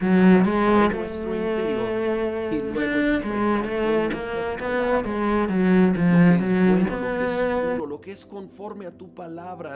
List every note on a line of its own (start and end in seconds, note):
0.01 0.44 F#3
0.44 0.90 G#3
0.92 2.75 A3
2.76 3.22 D4
3.23 3.64 G#3
3.64 4.10 A3
4.13 4.59 A#3
4.59 5.04 B3
5.04 5.48 G#3
5.48 5.94 F#3
5.96 6.39 F3
6.39 6.85 F#3
6.90 7.80 B3